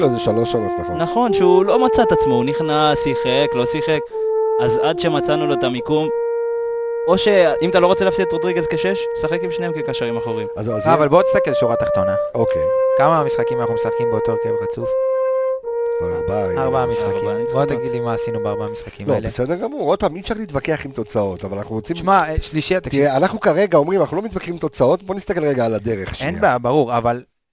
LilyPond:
\new Staff \with { instrumentName = "horn" } { \time 4/4 \tempo 4 = 73 f'4. g'8 a'4 ais'4~ | ais'4 a'4 f'4 ais'4~ | ais'1~ | ais'4 dis''8 c''8 d''4 c''4 |
ais'2 c''4 ais'4~ | ais'2. gis'4~ | gis'1~ | gis'1 | }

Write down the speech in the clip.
לו איזה שלוש שנות, נכון. נכון, שהוא לא מצא את עצמו, הוא נכנס, שיחק, לא שיחק, אז עד שמצאנו לו את המיקום, או שאם אתה לא רוצה להפסיד את רודריגז כשש, שחק עם שניהם כקשרים אחוריים. אז זהו, אז לא, אבל בוא תסתכל שורה תחתונה. אוקיי, כמה משחקים אנחנו משחקים באותו הרכב רצוף? כבר ארבעה. ארבעה. משחקים. ארבעה בוא. תגיד לי מה עשינו בארבעה משחקים לא, האלה. בסדר גמור, עוד פעם, אי אפשר להתווכח עם תוצאות, אבל אנחנו רוצים... תשמע, אה, שלישייה, תקשיב, תראה, אנחנו כרגע אומרים, אנחנו לא מתווכחים עם תוצאות, בוא נסתכל רגע על הדרך שנייה. אין בעיה, ברור, אבל